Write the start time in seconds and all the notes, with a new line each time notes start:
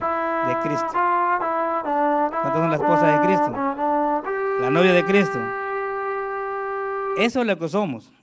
0.00 E4
0.93 F4
1.40 E4
1.85 D4
2.31 E4
2.81 D4
3.54 C#4
3.76 D4
4.25 G4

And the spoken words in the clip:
de Cristo. ¿Cuántos son la esposa de Cristo? La novia de Cristo. Eso es lo que somos.